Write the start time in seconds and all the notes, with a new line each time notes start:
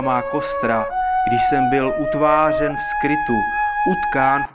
0.00 C#5
0.89 F#5
1.79 D#5
2.68 G#5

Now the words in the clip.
má kostra, když jsem byl utvářen v skrytu, utkán v